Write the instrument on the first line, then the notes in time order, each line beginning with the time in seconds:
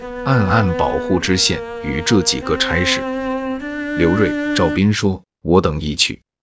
cello
0.00 B3
1.23 A#3
2.41 C4
3.60 D4